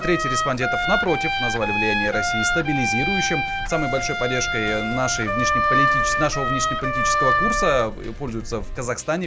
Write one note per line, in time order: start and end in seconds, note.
0.00 0.52 D#5
0.60 1.07 F5
1.07 1.59 G5
1.61 2.11 G#5
2.11 2.63 F5
2.64 3.69 G5
3.69 5.26 F5
5.26 6.30 D5
6.31 6.82 D#5
6.82 7.86 D5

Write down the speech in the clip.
трети респондентов, напротив, назвали влияние России стабилизирующим. Самой большой поддержкой нашей внешнеполитич... нашего внешнеполитического курса пользуются в Казахстане,